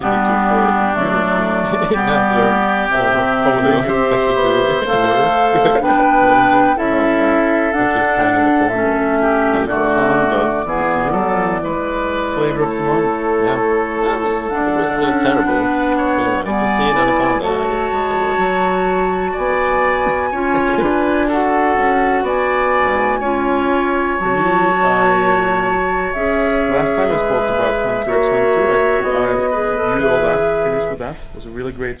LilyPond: <<
  \new Staff \with { instrumentName = "flute" } { \time 4/4 \tempo 4 = 62 g'4 d''2 e''4~ | e''4 f''4 g''4 e''4 | fis''4 e''4 d''2~ | d''4 cis''2 fis''4~ |
fis''4 gis''4 a''2 | gis''2 fis''4 gis''4~ | gis''4 a''2 e''4~ | e''2 dis''4 e''4 | }
  \new Staff \with { instrumentName = "oboe" } { \time 4/4 d'2 g'2 | c''2 b'4 a'4~ | a'4. g'8 fis'4 gis'8 a'8 | b'4 a'2. |
b'8 cis''8 d''4 cis''2 | d''4 cis''8 b'8 a'4 d''4 | cis''1 | b'4 cis''4. b'4. | }
  \new Staff \with { instrumentName = "clarinet" } { \time 4/4 b4 a4 b4 c'4 | g'4 a'4 d'4 e'4 | d'4 cis'4 a4 b4 | e'2. d'4~ |
d'4 b8 e'8 fis'2~ | fis'4 f'4 fis'2 | f'4 fis'2 gis'4~ | gis'4 fis'4. gis'16 a'16 gis'4 | }
  \new Staff \with { instrumentName = "bassoon" } { \time 4/4 g4 fis4 g4 c4 | c'8 b8 a4 b4 cis'4 | d'4 a4 d4 e8 fis8 | gis4 a2 d'8 cis'8 |
b4 g8 b8 a8 gis8 fis4 | b4 cis'8 d'4 cis'8 b4 | cis'4 fis2 cis'4 | gis4 ais4 b4 e4 | }
>>